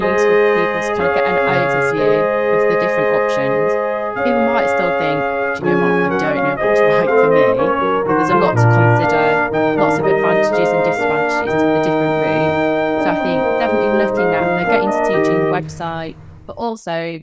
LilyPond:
<<
  \new Staff \with { instrumentName = "trumpet" } { \time 4/4 \tempo 4 = 123 dis''2 f''2 | dis''1~ | dis''8 f''2. gis''8~ | gis''8 fis''8 f''8 dis''4 f''8 dis''8 cis''8~ |
cis''8 c''4 ais'4 f''4 g''8 | f''8 dis''4 f''2 g''8~ | g''1~ | g''4 f''4. dis''4. | }
  \new Staff \with { instrumentName = "horn" } { \time 4/4 c''2 cis''2 | c''1~ | c''8 cis''2. gis'8~ | gis'8 ais'16 dis''16 cis''8 c''2~ c''8 |
ais'4 a'8 f'4 ais'4.~ | ais'4. c''4 ais'4.~ | ais'2. c''4~ | c''2 ais'2 | }
  \new Staff \with { instrumentName = "trombone" } { \time 4/4 gis'1~ | gis'1~ | gis'2.~ gis'8 cis'8~ | cis'4. gis'4 c'4 cis'8~ |
cis'8 fis'8 f'16 dis'16 d'2 dis'8 | d'8 dis'2 d'4 dis'8~ | dis'1~ | dis'2 d'4 g'4 | }
  \new Staff \with { instrumentName = "tuba" } { \time 4/4 gis2 cis'4 cis4 | gis1~ | gis8 cis'2. f8~ | f8 fis4 gis4 a4 ais8 |
fis8 dis8 f8 ais,4 ais4 dis8~ | dis8 g4 gis4 ais4 dis8~ | dis4. dis'4 d'8 c'8 ais8 | gis8 g8 gis8 f8 ais4 dis4 | }
>>